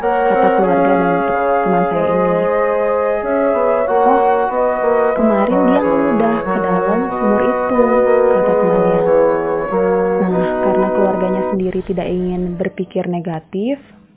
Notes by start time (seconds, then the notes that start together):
0.00 A#3 A#4 C#5 F#5
0.33 C4
0.62 C#4 G#4 F5
1.32 C#3
1.91 G#3 C5 D#5
3.21 C#4 C#5 E5
3.53 B3
3.87 A#3 F#4 F#5
4.48 B3 B4 D#5
4.81 A#3
5.15 G#3 E4 E5
5.49 F#3 F#4 D#5
5.79 E3 G#4 C#5
6.44 F#3 F#4 A#4
7.07 B2 B4 D#5
7.72 B3 F#4
8.04 A#3
8.38 G#3 G#4
8.71 F#3
9.03 E3 C#5
9.68 F#3 A#3 F#4
10.30 B2 D#4 B4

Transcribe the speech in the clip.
Kata keluarga dan te teman saya ini. Oh, kemarin dia ngeludah ke dalam sumur itu, kata temannya. Nah, karena keluarganya sendiri tidak ingin berpikir negatif,